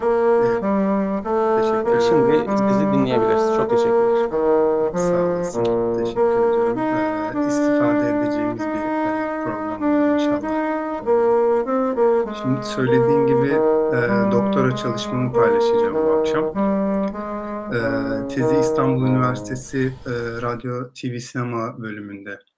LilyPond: \new Staff \with { instrumentName = "bassoon" } { \time 4/4 \tempo 4 = 98 ais4 g4 a4 ais4 | g4 a4 ais4 dis4 | f4 ais,4 ais4 dis'4 | d'2 dis'2 |
d'4 dis'4 ais4 c'8 ais8 | gis4 ais4 dis4 g4 | gis4 ais4 dis4 g4 | gis4 cis4 dis4 gis,4 | }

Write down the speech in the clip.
Eyvallah. Teşekkür ederim. Şimdi sizi dinleyebiliriz. Çok teşekkürler. Sağ olasın. Teşekkür ediyorum. Ee, istifade edeceğimiz bir e, program olur inşallah. Ee, şimdi söylediğin gibi e, doktora çalışmamı paylaşacağım bu akşam. E, tezi İstanbul Üniversitesi e, Radyo TV Sinema bölümünde